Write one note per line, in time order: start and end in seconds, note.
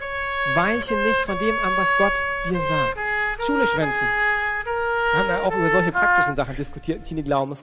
0.00 0.85 C#5
0.87 1.26 C5
1.26 2.53 C#5
2.53 2.95 C5
2.95 3.37 G#4
3.38 3.80 A#4
3.80 4.65 G#4
4.65 5.49 A#4
5.49 5.91 A4
5.93 6.35 F4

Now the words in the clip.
weiche nicht von dem an, was Gott dir sagt. Schule schwänzen haben wir auch über solche praktischen Sachen diskutiert, Tini Glaubens.